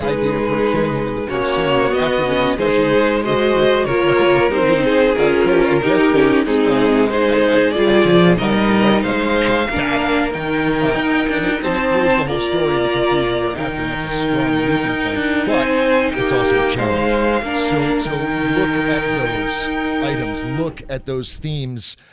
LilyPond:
<<
  \new Staff \with { instrumentName = "violin" } { \time 4/4 \tempo 4 = 93 b'2 cis''4 dis''4 | c''4 dis''4 cis''4 c''4 | ais'2 gis'4 c''4 | d''4 dis''4 f''2 |
g''2 a''4 ais''4~ | ais''4 g''2. | gis''4 g''4 f''2 | g''1 | }
  \new Staff \with { instrumentName = "violin" } { \time 4/4 gis'2 fis'2 | gis'4 c''4 ais'4. gis'8~ | gis'8 g'16 f'16 g'4 dis'4 gis'4~ | gis'4 ais'4 c''4 ais'4~ |
ais'2 c''4 d''4~ | d''4 ais'2. | c''4 g'4 c''4 ais'4~ | ais'1 | }
  \new Staff \with { instrumentName = "viola" } { \time 4/4 dis'2 cis'4 b8 cis'8 | dis'4 fis'4 f'4 dis'4 | f'4 dis'8 cis'8 c'4 dis'4 | f'4 dis'2 d'4 |
dis'2. f'4~ | f'4 dis'2.~ | dis'2. d'4 | dis'1 | }
  \new Staff \with { instrumentName = "cello" } { \time 4/4 gis2 ais4 b4 | gis2 ais4 c'4 | cis'4 dis'4 gis2 | g8 f8 g4 gis4 ais4 |
dis4 dis'8 d'8 c'4 ais4~ | ais4 dis2 dis'8 d'8 | c'4 ais4 gis4 ais4 | dis2 dis'2 | }
>>